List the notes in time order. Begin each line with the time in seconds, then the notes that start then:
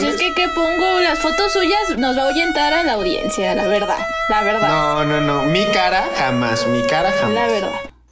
0.00 E5
1.97 F#5
2.99 D#5
3.97 E5
4.94 D#5
5.90 C#5